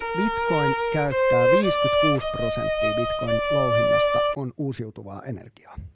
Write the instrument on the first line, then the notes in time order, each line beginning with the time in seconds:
violin
0.00 A#4
1.11 C5
1.63 D5
2.20 D#5
3.27 D5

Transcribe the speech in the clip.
Bitcoin käyttää 56 prosenttia Bitcoin louhinnasta on uusiutuvaa energiaa